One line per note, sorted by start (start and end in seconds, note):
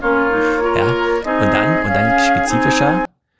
0.00 1.23 A#3
0.00 0.29 C#4
0.00 0.62 F4
0.00 1.22 C#5
0.29 0.60 D#4
0.60 1.21 F4
0.60 1.25 A#4
1.22 1.85 C4
1.22 1.85 D#4
1.22 3.05 G#4
1.22 1.83 D#5
1.85 2.44 C#4
1.85 2.47 C#4
1.85 2.46 F5
2.44 3.05 C4
2.44 3.05 D#4
2.44 3.05 G#5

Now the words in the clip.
Ja. ja. Und dann, und dann spezifischer,